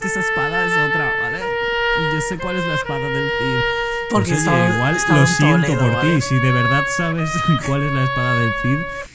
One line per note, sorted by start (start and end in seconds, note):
0.01 1.40 A4
1.40 2.35 A#4
2.39 2.84 C5
2.84 4.27 A#4
4.27 5.70 G#4
5.71 6.19 C5
6.19 7.15 C#5
7.17 7.61 D#5
7.61 9.04 C#5